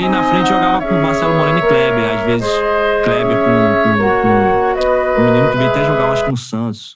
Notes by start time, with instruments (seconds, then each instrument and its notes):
0.00 bassoon C4, clarinet D#4, oboe D#5, flute G#5
0.40 flute F#5
0.78 bassoon C#4, clarinet G#4, oboe C#5, flute E5
1.19 bassoon B3
1.60 bassoon A#3, clarinet A#4
2.38 bassoon G#3, clarinet G#4, oboe C5, flute D#5
3.16 bassoon C#4, oboe C#5, flute E5
3.97 bassoon A#3, clarinet F#4, flute F#5
4.75 bassoon B3, oboe B4, flute D#5
5.13 bassoon A#3
5.53 bassoon G#3, clarinet G#4, flute E5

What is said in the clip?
E na frente jogava com Marcelo Moreno e Kleber. Às vezes Kleber com, com, com um menino que veio até jogar, eu acho que no Santos.